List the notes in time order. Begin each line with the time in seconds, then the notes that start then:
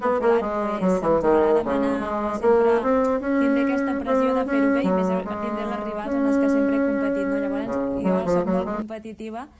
0.00 B3
0.21 A#3
0.40 G#3
0.80 F#3
1.01 E3
1.21 D#3
1.64 C#3
1.99 G#3
2.41 A#3
2.82 C4
3.20 C#4
4.06 C4
4.45 C#4
4.83 F#3
5.24 G#3
6.04 C#4
7.65 C#3
8.03 F#3
8.25 F3
8.45 F#3
8.65 G#3